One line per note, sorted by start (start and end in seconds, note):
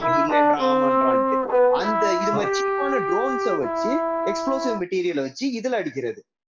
0.00 0.30 E4
0.30 0.58 D4
0.58 1.48 C4
1.50 1.80 B3
1.81 2.41 E4
2.42 3.61 G4
3.61 4.81 E4